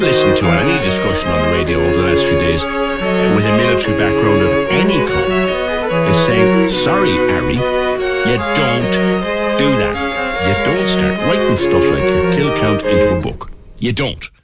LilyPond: <<
  \new Staff \with { instrumentName = "violin" } { \time 4/4 \tempo 4 = 145 dis''4 f''8 fis''8 dis''2 | cis''2.~ cis''16 dis''8.~ | dis''4~ dis''16 cis''2~ cis''8.~ | cis''16 fis''8 e''8 dis''4 cis''4.~ cis''16~ |
cis''16 b'2 dis''4 fis''8.~ | fis''16 f''4 dis''2~ dis''8. | f''2 dis''2 | cis''2 dis''4 c''4 | }
  \new Staff \with { instrumentName = "violin" } { \time 4/4 c''4 cis''2 c''4 | gis'2~ gis'16 cis''4.~ cis''16~ | cis''16 c''4 gis'2 ais'8 b'16~ | b'16 cis''4. b'4. ais'8.~ |
ais'16 fis'2 b'4 cis''8.~ | cis''2~ cis''16 c''4.~ c''16 | cis''2. c''4 | gis'4 ais'2 gis'4 | }
  \new Staff \with { instrumentName = "viola" } { \time 4/4 fis'4 gis'4 ais'4 gis'8. fis'16 | f'2~ f'16 gis'4 a'8.~ | a'16 gis'8 fis'8 e'2 fis'8.~ | fis'4.~ fis'16 gis'16 a'16 gis'4 fis'8 e'16~ |
e'16 dis'2 fis'4.~ fis'16~ | fis'16 gis'4 ais'4 gis'4.~ gis'16~ | gis'4 ais'2 gis'8 fis'8 | f'4 fis'4 g'4 dis'4 | }
  \new Staff \with { instrumentName = "cello" } { \time 4/4 dis4 e8 cis8 fis8 dis8 gis4 | cis2~ cis16 cis'4 fis8.~ | fis16 gis4 cis2 fis8 gis16~ | gis16 ais8 fis8 b4 e4 fis8.~ |
fis16 b,2 b4 ais8.~ | ais16 gis4 fis4 gis4.~ gis16 | cis'8 c'8 ais8 gis8 fis4 gis4 | cis4 fis8 f8 dis4 gis4 | }
>>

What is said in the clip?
listened to on any discussion on the radio over the last few days uh, with a military background of any kind is saying, sorry, Ari, you don't do that. You don't start writing stuff like your kill count into a book. You don't.